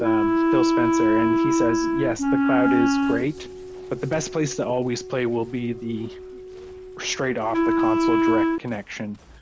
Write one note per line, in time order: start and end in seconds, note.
0.00 2.14 E4
2.18 3.23 C#4
3.23 7.51 F#4
7.51 8.58 E4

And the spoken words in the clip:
um, Phil Spencer, and he says yes, the cloud is great, but the best place to always play will be the straight off the console direct connection